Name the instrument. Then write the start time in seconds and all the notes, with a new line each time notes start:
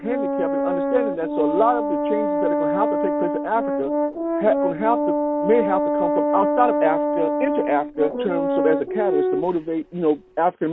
horn
0.00 C#4
1.20 D4
3.53 C#4
3.83 D4
4.15 E4
4.44 C#4
4.73 D4
7.95 C#4
8.12 B3
8.25 C#4
8.87 F#4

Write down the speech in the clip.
handicap and understanding that. So a lot of the changes that are going to have to take place in Africa going to have to may have to come from outside of Africa into Africa in terms of as a catalyst to motivate you know African